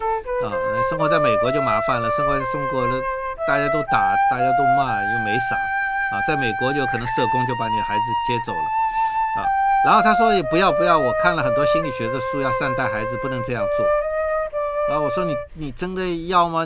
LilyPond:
\new Staff \with { instrumentName = "flute" } { \time 4/4 \tempo 4 = 124 a'8 b'8 c''4 d''4 e''4 | d''4 c''2 e''4 | g''4 f''4 g''2~ | g''2~ g''8 a''4 ais''8~ |
ais''4. a''2 g''8~ | g''8 f''4 dis''8 d''8 dis''4 d''8~ | d''8 c''2.~ c''8 | d''4 dis''4 d''2 | }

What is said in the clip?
啊，生活在美国就麻烦了。生活在中国了，大家都打，大家都骂，又没啥啊。在美国就可能社工就把你的孩子接走了啊。然后他说也不要不要，我看了很多心理学的书，要善待孩子，不能这样做。啊，我说你你真的要吗？